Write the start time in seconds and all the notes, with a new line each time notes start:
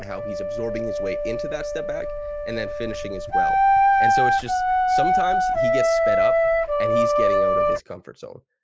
0.00 D5
3.30 G5
4.45 F#5
5.55 E5
6.67 D5